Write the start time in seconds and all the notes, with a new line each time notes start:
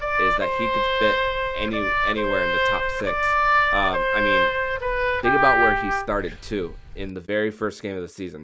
0.00 D5
0.40 C5
1.72 D5
2.16 C5
3.05 D5
3.92 C5
4.80 B4
5.23 G4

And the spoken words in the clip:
is that he could fit any anywhere in the top six. Um, I mean, think about where he started too in the very first game of the season.